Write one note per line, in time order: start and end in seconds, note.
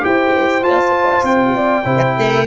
0.00 0.62 E4
0.00 0.61 G4
0.00 1.54 C5
0.00 0.63 G5
0.62 1.22 F4
0.62 1.83 F4
0.62 1.24 A5
1.23 1.84 C4
1.23 2.45 G5
1.54 1.84 D5
1.84 2.45 C3
1.84 2.45 E4
1.84 2.15 C5
2.17 2.45 A#4